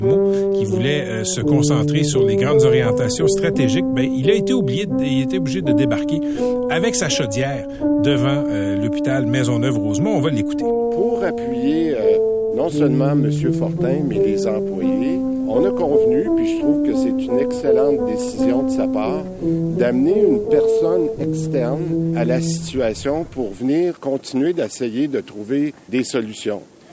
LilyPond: \new Staff \with { instrumentName = "tuba" } { \time 4/4 \tempo 4 = 85 g4 fis4 d4 g8 a8 | b8 g8 c'4 g4 c'4 | d'4 b4 cis'4 d'4~ | d'2. ais4~ |
ais4 a4 d4 e8 f8 | g4 c'4 b8 a8 e'8 d'8 | c'8 b8 a8 b8 c'4 fis8 e8 | fis8 gis8 a4 dis4 e4 | }